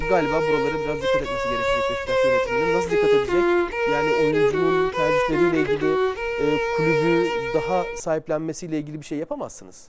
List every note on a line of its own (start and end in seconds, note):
0.00 1.00 A#4
1.00 1.21 C5
1.24 2.06 C#5
2.06 2.45 C5
2.45 2.86 A#4
2.89 3.28 G#4
3.28 3.69 F4
3.71 4.32 A#4
4.32 4.53 G#4
4.53 4.92 F#4
4.92 5.32 B4
5.32 5.53 F4
5.55 5.65 F#4
5.66 5.76 G#4
5.80 6.15 F#4
6.15 8.00 A#4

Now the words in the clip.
E, galiba buralara biraz dikkat etmesi gerekecek Beşiktaş yönetiminin. Nasıl dikkat edecek? Yani oyuncunun tercihleriyle ilgili e, kulübü daha sahiplenmesiyle ilgili bir şey yapamazsınız.